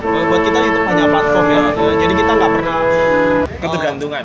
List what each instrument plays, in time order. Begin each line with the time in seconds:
0.00 bassoon A3, clarinet E4, oboe A4, flute C#5
0.86 bassoon D3, clarinet D4, flute D5
1.33 oboe G#4
1.74 bassoon A3, clarinet E4, oboe A4, flute C#5
2.62 bassoon E3, oboe G#4, flute B4
3.06 clarinet D4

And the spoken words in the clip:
platform. Buat kita YouTube hanya platform ya. Ya, jadi kita nggak pernah Ketergantungan.